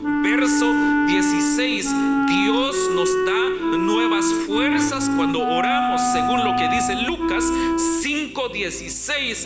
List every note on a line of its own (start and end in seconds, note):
0.00 1.79 D4
1.80 2.69 C#4
2.69 3.58 F#4
3.58 4.46 E4
4.46 4.91 D4
4.92 5.34 C#4
5.34 7.14 B3
7.17 8.03 E4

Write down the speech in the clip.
verso 16, Dios nos da nuevas fuerzas cuando oramos, según lo que dice Lucas 5:16.